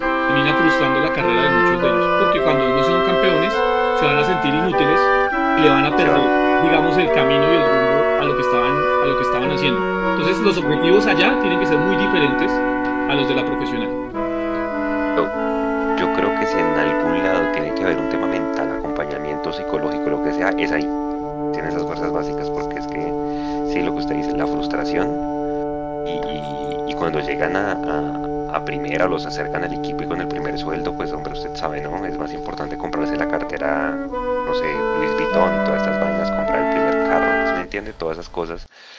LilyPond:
<<
  \new Staff \with { instrumentName = "flute" } { \time 4/4 \tempo 4 = 51 c''4. d''8 e''4 fis''4 | g''4 fis''4 e''4 d''4 | cis''4 b'2. | e''1 |
fis''1~ | fis''1~ | fis''1~ | fis''2 e''2 | }
  \new Staff \with { instrumentName = "oboe" } { \time 4/4 g'4 a'8 b'8 c''2 | d''8 e''8 b'4 cis''4 b'4 | ais'4 fis'2. | b'4. a'4 gis'8 a'4~ |
a'1~ | a'1~ | a'1~ | a'4 b'2 a'8 g'8 | }
  \new Staff \with { instrumentName = "clarinet" } { \time 4/4 e'4 f'4 g'4 a'4 | g'8 e'8 fis'4 g'8 fis'4.~ | fis'8 e'8 d'2. | e'8 d'8 cis'4 d'4 e'4 |
d'1~ | d'1~ | d'1~ | d'2. cis'4 | }
  \new Staff \with { instrumentName = "bassoon" } { \time 4/4 c'4 f4 c'4 b8 a8 | b8 cis'8 d'4 ais4 b4 | fis4 b,2. | gis4 a4 b4 cis'4 |
d'2 d2~ | d1~ | d1 | d'8 cis'8 b8 a8 g4 a4 | }
>>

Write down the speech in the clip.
termina frustrando la carrera de muchos de ellos, porque cuando no sean campeones se van a sentir inútiles y le van a perder, digamos, el camino y el rumbo a lo que estaban, a lo que estaban haciendo. Entonces, los objetivos allá tienen que ser muy diferentes a los de la profesional. Yo creo que si en algún lado tiene que haber un tema mental, acompañamiento psicológico, lo que sea, es ahí. Tiene esas fuerzas básicas, porque es que, sí, lo que usted dice, la frustración y, cuando llegan a, a, primera, los acercan al equipo y con el primer sueldo, pues hombre, usted sabe, ¿no? Es más importante comprarse la cartera, no sé, Luis Vuitton y todas estas vainas, comprar el primer carro, ¿sí me entiende? Todas esas cosas